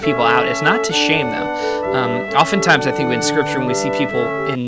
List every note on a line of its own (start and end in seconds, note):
0.00 0.91 A3
0.00 0.89 C#4
0.00 1.36 A4
0.00 0.89 E5
0.89 2.27 D4
0.89 1.13 D4
0.89 1.81 F#5
1.13 1.36 C#4
1.36 1.59 B3
1.36 2.27 B4
1.59 1.82 A3
1.81 2.28 G3
1.81 2.73 E5
2.27 2.51 A3
2.27 2.73 C#4
2.27 3.41 A4
2.52 2.74 G3
2.73 2.96 F#3
2.73 4.12 D4
2.73 3.65 F#5
2.96 3.19 E3
3.22 3.65 D3
3.44 3.55 B4
3.55 3.67 C#5
3.65 4.10 G3
3.65 4.10 B4
3.65 4.55 E5
4.10 4.55 A3
4.10 4.55 C#4
4.10 4.33 A4
4.36 4.55 G4